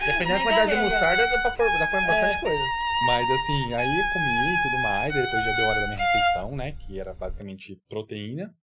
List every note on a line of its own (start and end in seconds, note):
0.00 0.22 G#5
0.24 0.68 A#5
0.68 1.56 F#5
1.59 2.45 G#5
2.45 3.77 A#5
3.77 5.08 G#5
5.08 5.97 F#5
5.98 6.42 F5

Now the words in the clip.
dependendo da Mega, quantidade de mega. Mostarda, dá pra, pôr, dá pra comer bastante É. coisa. Mas assim, aí comi e tudo mais, aí depois já deu hora da minha refeição, né? Que era basicamente proteína